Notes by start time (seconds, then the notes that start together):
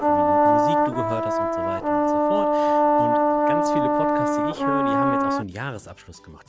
0.00 D4
0.91 E4
1.81 D4
4.55 C#4